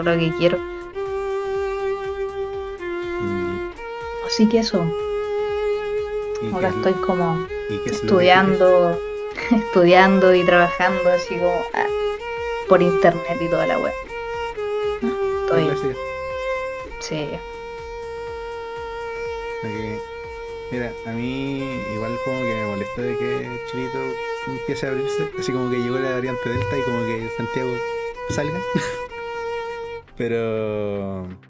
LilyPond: \new Staff \with { instrumentName = "violin" } { \time 4/4 \tempo 4 = 64 f'4 g'2 f'4 | ais'4 gis'2 fis'4 | gis'2 ais'8 c''8 cis''8 c''8 | ais'8 gis'8 ais'8 g'8 c''4 ais'8 gis'8 |
g'4 c''4 ais'2~ | ais'2. c''4~ | c''8 gis'8 ais'4. gis'8 fis'4 | b'4 ais'4 b'4 ais'4 | }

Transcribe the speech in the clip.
lo que quiero. Y, Así que eso, ahora lo- estoy como estudiando, estudiando y trabajando así como ah, por internet y toda la web. La Estoy, sí, Mira, a mí igual como que me molesta de que Chilito empiece a abrirse. Así como que llegó la variante Delta y como que Santiago salgan. Pero